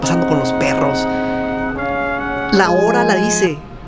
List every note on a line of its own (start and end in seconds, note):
0.00 1.74 C4
0.00 1.74 D#4
0.00 3.47 G#4
0.00 1.77 F#5
1.74 2.61 C#4
1.74 2.19 F5
2.19 2.62 F#5
2.61 3.47 F3
2.61 3.47 G#3
2.61 3.47 G#5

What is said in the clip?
pasando con los perros. La hora la dice